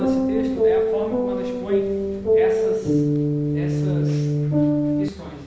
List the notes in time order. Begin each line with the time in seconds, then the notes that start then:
0.00 C4
0.56 A3
1.10 B3
1.67 G3
2.25 A3
2.85 D3
4.51 D4